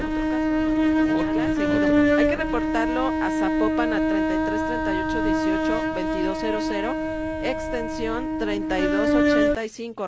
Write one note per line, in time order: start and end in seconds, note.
0.00 1.56 D#4
1.56 2.36 D4
2.38 8.77 D#4
8.77 9.55 D4